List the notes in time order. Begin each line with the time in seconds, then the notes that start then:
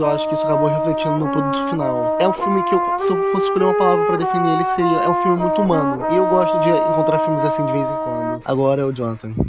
0.00 D#4
1.22 C#4
1.78 D#4
2.40 F4
2.99 G4
3.58 G#4
4.21 F#4
4.79 F4
5.38 D#4
5.69 C#4
6.01 D#4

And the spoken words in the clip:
Eu acho que isso acabou refletindo no produto final. É um filme que eu, se eu fosse escolher uma palavra para definir ele, seria é um filme muito humano. E eu gosto de encontrar filmes assim de vez em quando. Agora é o Jonathan.